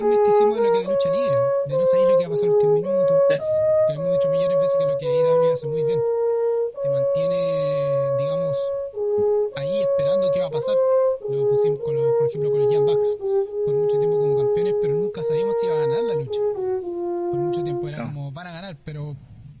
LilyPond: \new Staff \with { instrumentName = "horn" } { \time 4/4 \tempo 4 = 107 gis'4 ais'8 cis''4. c''4 | gis'4 cis''4 dis''4 cis''4~ | cis''4 b'4 ais'2 | cis''1 |
gis'4 cis''4.~ cis''16 ais'16 c''4 | gis'4 ais'4 gis'4. g'8 | gis'2. ais'4~ | ais'4 gis'8 fis'8 f'2 | }